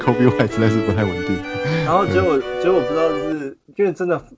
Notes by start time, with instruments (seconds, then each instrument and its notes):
0.00 double bass B3, viola D4, horn G#4, violin B4
0.49 double bass C#4, viola E4, horn A4, violin E5
0.95 double bass D4, viola D4, violin F#5
1.42 double bass B3, violin G5
1.49 horn B4
1.90 double bass A#3, viola C#4, horn C#5, violin F#5
2.39 double bass B3, viola F#4, horn B4, violin D5
2.85 viola G4